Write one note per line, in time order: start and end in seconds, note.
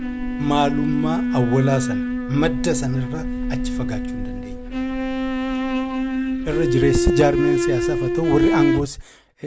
0.00 4.71 B3
4.71 6.47 C4
6.51 8.24 F4
8.24 8.80 E4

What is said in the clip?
maalummaa awwalaa sana madda sanarraa achi fagaachuu hin dandeenye. Irra jireessi jaarmiyaan siyaasaaf haa ta'u warri aangoos